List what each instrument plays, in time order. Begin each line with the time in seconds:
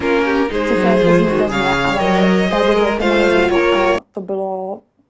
0.00 cello A#3, viola C#4, violin F4 A#4
0.25 violin G4
0.48 cello G#3, viola D#4, violin G#4 C5
0.75 cello F#3
1.01 cello F3, viola F4
1.27 cello D#3, viola F#4
1.47 cello C#3, viola G#4, violin C#5 F5
1.98 cello F#3, viola A#4, violin D#5
2.48 cello G#3, viola G#4, violin C5
2.75 violin A#4
2.99 cello A3, viola F4, violin C5 F5
3.49 cello A#3, violin A#4 C#5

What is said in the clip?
Sice to zní hrozně, ale v té době komunismu to bylo,